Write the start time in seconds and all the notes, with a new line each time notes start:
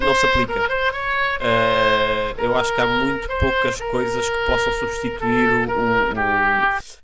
0.00 C5
0.48 A#4
0.68 C5
0.92 C#5
1.39 C5
2.37 A#4
3.29 C5
3.79 A#4
5.20 A4
5.67 A#4
6.15 G4